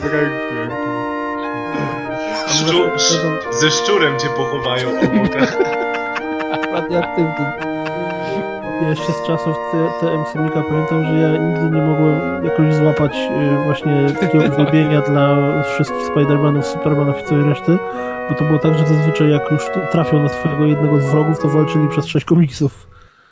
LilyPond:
<<
  \new Staff \with { instrumentName = "trumpet" } { \time 4/4 \tempo 4 = 87 dis''4 ais''4 gis''4 g''4 | f''8 dis''8 d''2 dis''4 | f''4 g''4 f''4 g''4~ | g''8 gis''8 ais''2 fis''4~ |
fis''4 f''4 fis''4 gis''4 | fis''8 f''8 fis''4 f''4 cis''4 | fis''2 dis''4 e''4 | fis''8 e''8 dis''4 e''4 cis''4 | }
  \new Staff \with { instrumentName = "horn" } { \time 4/4 ais'1 | c''4 ais'2~ ais'8 a'8 | ais'1~ | ais'8 c''8 d''2 ais'4 |
gis'4 cis''2 c''4 | ais'8 cis''4 c''8 cis''4 gis'4 | cis''4 b'8 ais'8 b'2 | cis''4 b'2. | }
  \new Staff \with { instrumentName = "trombone" } { \time 4/4 g'4 f'2 dis'4 | c'4 f'2 dis'4 | d'4 dis'4 d'4 dis'4~ | dis'4 f'2 fis'8 f'8 |
dis'4 gis'4 ais'4 dis'8 f'8 | fis'8 ais'8 gis'2 f'8 dis'8 | cis'4 fis'2 gis'4 | fis'2 e'8 fis'8 gis'4 | }
  \new Staff \with { instrumentName = "tuba" } { \time 4/4 dis'4 d'2 dis'4 | a4 ais2 c'4 | ais4 dis'4 ais4 dis8 f8 | g8 dis8 ais2 dis'8 cis'8 |
c'4 cis'8 c'8 ais4 c'8 d'16 cis'16 | dis'4 gis4 cis'4 b4 | ais8 gis8 fis4 b4 ais8 gis8 | ais4 b4 gis4 e4 | }
>>